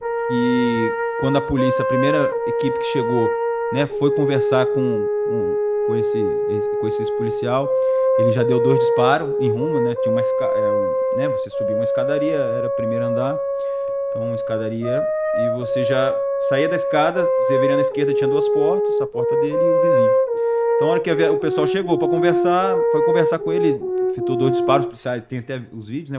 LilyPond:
\new Staff \with { instrumentName = "horn" } { \time 4/4 \tempo 4 = 77 ais'2 c''4 ais'4~ | ais'4 gis'2.~ | gis'4.~ gis'16 c''4 ais'4 gis'16~ | gis'16 ais'8 c''2 cis''4~ cis''16~ |
cis''2. dis''4 | cis''2 c''4 gis'4~ | gis'8 ais'8 c''4 ais'4 gis'8 fis'8 | f'4 ais'4 gis'8 fis'8 f'4 | }